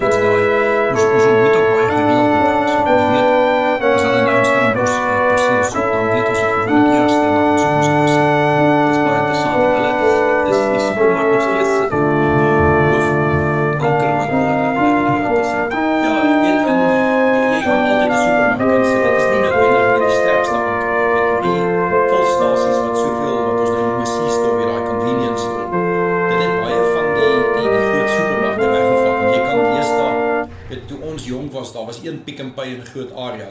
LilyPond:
<<
  \new Staff \with { instrumentName = "trumpet" } { \time 4/4 \tempo 4 = 63 e''4 cis''4 fis''4 g''4 | fis''8 e''8 d''4 e''4 fis''4~ | fis''2. e''4~ | e''8 d''2 f''4.~ |
f''8 g''4 gis''4 g''8 f''8 dis''8~ | dis''8 f''8 dis''8 d''4 c''4 d''8~ | d''2. c''4 | d''4 dis''4 f''2 | }
  \new Staff \with { instrumentName = "horn" } { \time 4/4 b'4 a'2 b'4 | cis''4 b'4 a'2~ | a'2 b'4. a'8 | g'8 f'2 ais'4.~ |
ais'4. c''4 d''4 c''8~ | c''4. ais'4 a'8 c''4 | ais'2. a'4 | ais'2 c''4 ais'4 | }
  \new Staff \with { instrumentName = "trombone" } { \time 4/4 e'2 d'2 | cis'4 fis'4 e'4 d'4~ | d'2.~ d'8 cis'8~ | cis'8 a2 d'8 dis'8 f'8 |
d'8 dis'2 d'4 g'8~ | g'8 f'2.~ f'8~ | f'1~ | f'4 g'4 c'4 d'4 | }
  \new Staff \with { instrumentName = "tuba" } { \time 4/4 gis4 a4 d'8 cis'8 b4 | ais4 b4 cis'4 d'4 | d4 d'8 cis'8 b8 a8 g8 a8~ | a8 d2 ais8 c'8 d'8 |
ais8 dis'8 d'8 c'4 b4 c'8 | ais8 a4 ais4 f8 a8 ais8~ | ais2. f4 | ais8 a8 g4 a4 ais4 | }
>>